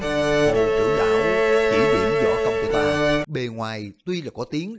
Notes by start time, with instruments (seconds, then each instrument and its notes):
0.00 cello D3, viola A4, violin D5 F#5
0.53 cello A3, violin C#5 E5
2.70 cello D3, violin D5 F#5